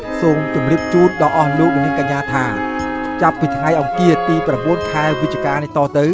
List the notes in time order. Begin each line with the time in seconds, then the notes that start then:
0.00 C4 D#4 G#4 D#5
1.13 C#4 F5
2.25 C4 D#4 G#5
3.34 C#4 F5
3.91 F3 G#4 C#5
4.48 G#3 C5 D#5
5.05 F#4